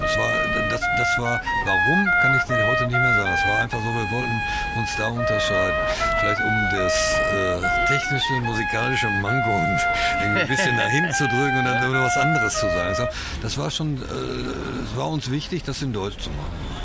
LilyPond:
\new Staff \with { instrumentName = "trumpet" } { \time 4/4 \tempo 4 = 146 dis''2 f''4 fis''8 ais''8 | gis''4 f''4 dis''4 f''4 | g''4 gis''2.~ | gis''8 dis''2 e''4 fis''8~ |
fis''8 dis''2 f''4 fis''8 | ais''8 gis''2 f''4.~ | f''4. gis''4. g''4~ | g''4 f''4. dis''4. | }